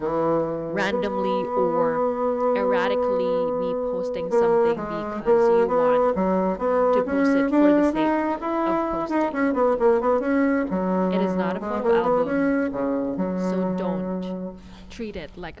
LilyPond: \new Staff \with { instrumentName = "bassoon" } { \time 4/4 \tempo 4 = 132 e2 b2~ | b1~ | b4. ais4 gis4 ais8~ | ais8 b4 fis4 b4 cis'8~ |
cis'8 d'4 dis'4 e'4. | dis'8 cis'8 b8 ais8 b8 cis'4 fis8~ | fis4. gis8 ais8 b8 cis'4 | cis4 fis2. | }